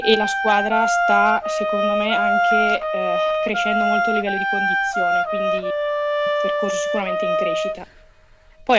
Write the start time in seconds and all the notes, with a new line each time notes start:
0.00 G5
0.69 F5
1.41 D#5
2.08 F5
2.79 D#5
3.52 F5
4.25 G5
4.93 F5
5.25 D#5
5.61 D5
7.04 D#5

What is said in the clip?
e la squadra sta, secondo me, anche eh, crescendo molto a livello di condizione, quindi un percorso sicuramente in crescita. Poi